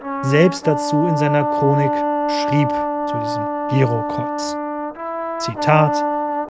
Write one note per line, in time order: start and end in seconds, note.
0.00 0.61 C#4
0.61 4.94 D4
4.95 5.55 E4
5.55 6.48 D4